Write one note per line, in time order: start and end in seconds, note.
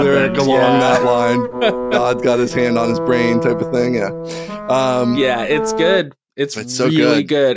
0.00 0.49 F#3
0.49 1.49 B3
1.50 2.49 B2
2.49 4.46 E3
4.46 5.46 G#3
5.50 5.99 A3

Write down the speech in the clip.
lyric along Yeah. that line. God's got his hand on his brain type of thing. Yeah. Um, yeah it's good it's, It's so really good.